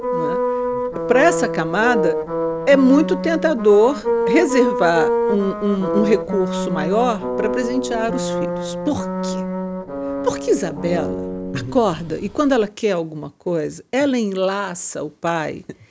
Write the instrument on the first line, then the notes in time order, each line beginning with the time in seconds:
bassoon
0.00 B3
0.91 E3
1.79 D#3
2.26 E3
2.70 F#3
3.56 G#3
4.03 A#3
4.47 B3
4.93 A#3
5.36 G#3
5.78 E3
6.27 F#3
7.18 B2
8.07 F3
8.94 F#3
9.86 C#3
10.74 F#2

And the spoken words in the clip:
Não é? Para essa camada, é muito tentador reservar um, um, um recurso maior para presentear os filhos. Por quê? Porque Isabela acorda e quando ela quer alguma coisa, ela enlaça o pai